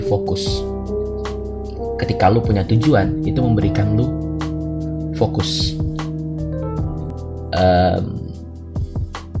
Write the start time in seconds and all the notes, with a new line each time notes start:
0.00 G3
0.85 G#3
1.78 A#3
2.65 D#3